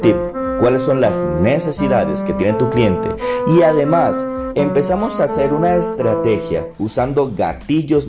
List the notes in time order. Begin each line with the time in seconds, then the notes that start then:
0.00 F3
0.32 C4
1.03 F3
1.76 G3
2.46 A3
3.18 B3
3.83 C4
4.57 F#3
4.93 G#3
5.26 A3
5.98 E3